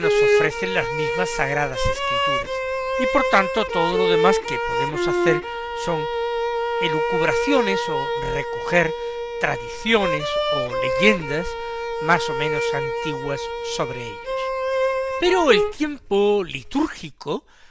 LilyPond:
\new Staff \with { instrumentName = "violin" } { \time 4/4 \tempo 4 = 122 gis'4 ais'2~ ais'8 c''8 | cis''4 c''2~ c''8 ais'8 | a'4 ais'4 f'4 ais'4~ | ais'1~ |
ais'1~ | ais'16 c''8 d''4 c''4 ais'4~ ais'16~ | ais'1~ | ais'4 c''2 ais'8 gis'8 | }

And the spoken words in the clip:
nos ofrecen las mismas sagradas escrituras y por tanto todo lo demás que podemos hacer son elucubraciones o recoger tradiciones o leyendas más o menos antiguas sobre ellos. Pero el tiempo litúrgico